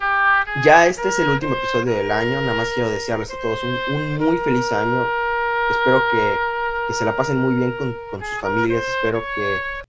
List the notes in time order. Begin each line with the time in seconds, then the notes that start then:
0.00 G4
0.45 G#4
0.97 A#4
1.41 C5
1.86 A#4
3.29 C5
4.19 A#4
8.20 G#4
8.43 A#4
8.69 C5
9.13 C#5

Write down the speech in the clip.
ya este es el último episodio del año, nada más quiero desearles a todos un, muy feliz año, espero que, se la pasen muy bien con, sus familias, espero que,